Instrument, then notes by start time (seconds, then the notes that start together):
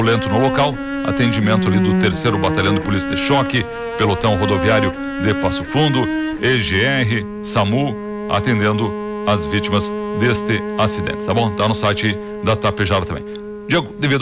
cello
0.02 C4
0.73 C#4
1.41 F#3
2.11 D#3
2.83 C#4
3.53 A#3
4.24 C4
4.94 C#4
5.65 D#4
6.38 G#3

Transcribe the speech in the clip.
lento no local. Atendimento ali do terceiro batalhão de polícia de choque, pelotão rodoviário de Passo Fundo, EGR, SAMU, atendendo as vítimas deste acidente, tá bom? Tá no site da Tapejara também. Diego, devido